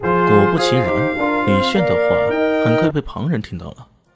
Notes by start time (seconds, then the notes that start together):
0.00 F3 F4 G#4 C5
0.56 F4 G#4 C5 F5
0.85 D#4 G4
1.17 D4 F4 A#4
1.44 C4 C5
1.74 A#3 A#4 D5
2.28 D#4 D#5 G5